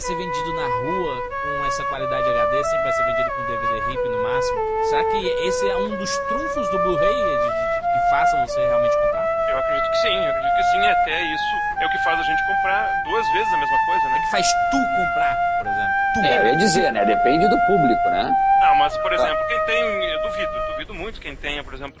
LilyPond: \new Staff \with { instrumentName = "flute" } { \time 4/4 \tempo 4 = 92 b'2 cis''4 d''4 | e''4 cis''4 b'4 a'4 | b'4 cis''4 d''4. e''8 | f''4 d''4 e''2 |
f''4 gis''4 g''2 | a''2 f''2 | g''2 f''2 | g''4 dis''2. | }